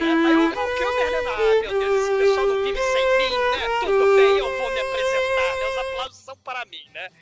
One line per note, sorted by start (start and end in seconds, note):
0.00 0.54 E4
0.54 1.36 B4
1.37 1.64 A4
1.69 2.74 G4
2.74 3.30 C5
3.30 3.57 B4
3.59 3.86 A#4
3.86 4.41 G4
4.41 6.06 C5